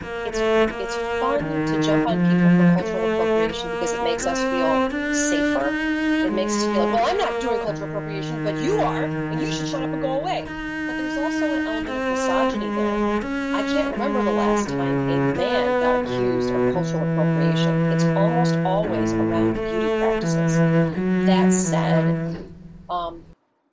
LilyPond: \new Staff \with { instrumentName = "cello" } { \time 4/4 \tempo 4 = 86 ais8 a8 ais4 dis4 f4 | a4 ais4 c'4 d'4 | dis'4 gis4 ais4 dis4~ | dis2. dis'4~ |
dis'4 c'4 gis4 cis'4 | gis4 cis4 b4 b,4 | e2. a,4 | a4 e4 fis4 e4 | }